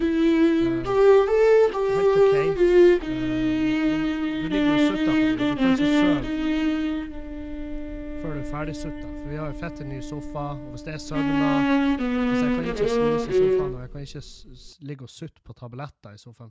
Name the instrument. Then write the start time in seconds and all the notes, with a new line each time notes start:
viola
0.00 E4
0.85 G4
1.27 A4
1.73 G4
2.55 F4
3.02 D#4
4.50 D4
4.93 D#4
5.38 D4
5.57 C4
5.77 D4
6.23 D#4
7.08 D4
11.13 C#4
11.99 B3
12.64 A#3
12.75 G#3
12.84 A#3
13.29 F#3